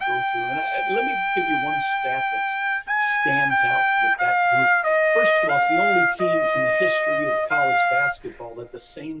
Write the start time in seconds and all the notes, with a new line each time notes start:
0.00 G5
2.86 G#5
3.50 G5
4.18 F5
4.83 D#5
5.48 F5
6.18 D#5
7.49 F5